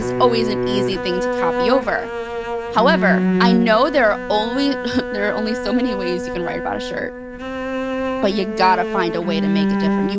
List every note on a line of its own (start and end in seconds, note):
0.00 0.91 B2
0.95 1.83 B3
1.83 2.75 A#3
2.76 3.68 F#3
3.70 7.39 B3
7.39 8.30 C4
8.30 9.22 A3
9.23 10.15 G3